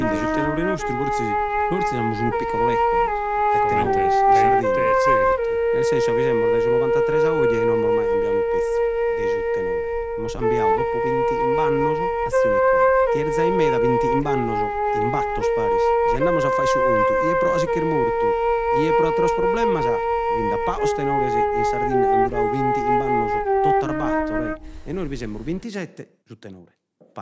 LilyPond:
\new Staff \with { instrumentName = "flute" } { \time 4/4 \tempo 4 = 78 dis'4 gis'2 ais'4 | gis'4 g'4 c''4 ais'4~ | ais'1~ | ais'4. a'8 ais'2 |
c''4 ais'4. gis'4. | ais'4 c''2 ais'4~ | ais'2. gis'4~ | gis'8 g'8 gis'4. g'8 dis'4 | }